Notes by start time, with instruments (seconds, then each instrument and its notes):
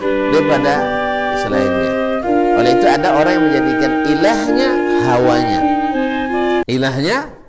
0.00 tuba G3, viola D4, flute B4, clarinet B4
0.71 tuba B3, viola G4, flute G5
0.78 clarinet D5
1.49 tuba C4, clarinet C5, flute D#5
2.21 tuba D4, viola F4, clarinet A#4, flute F5
2.98 viola D#4, tuba D#4, flute G5
4.42 tuba D4, viola F4, flute G#5
5.17 viola D#4, tuba D#4, flute G5
5.59 tuba D4
5.91 tuba C4, clarinet C5, flute G#5
6.28 viola F4, clarinet D5